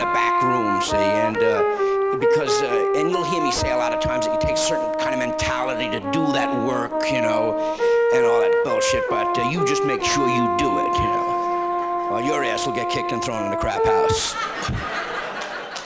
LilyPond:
\new Staff \with { instrumentName = "trombone" } { \time 4/4 \tempo 4 = 135 f'2 dis'4 ais'8 gis'8 | g'4 ais'8 gis'8 g'4 f'4 | dis'1~ | dis'4. cis'2 dis'8~ |
dis'4. ais'2 c''8~ | c''8 f'4 g'4 f'4.~ | f'1~ | f'2 e'4 a'4 | }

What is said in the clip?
a back room, see, and uh, because, uh, and you'll hear me say a lot of times that you take certain kind of mentality to do that work, you know, and all that bullshit, but uh, you just make sure you do it, you know. Or your ass will get kicked and thrown in the crap house.